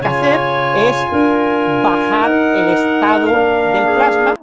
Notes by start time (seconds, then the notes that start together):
0.00 C#3 F4 C#5 G#5
1.10 D4 A#4
2.20 D#4 F#5
3.26 A#3 D4 F5
3.84 G#4